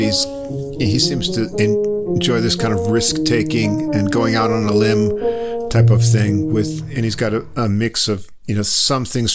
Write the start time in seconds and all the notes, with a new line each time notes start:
0.00 C#4
0.49 C#3
0.75 D#3
1.01 F3
1.26 F#3
1.52 G#3
2.06 F3
2.58 A#3
3.08 D#3
3.62 D#4
3.87 D4
4.14 C4
4.38 A#3
4.67 G#3
5.21 A#3
5.74 A#2
6.23 D#3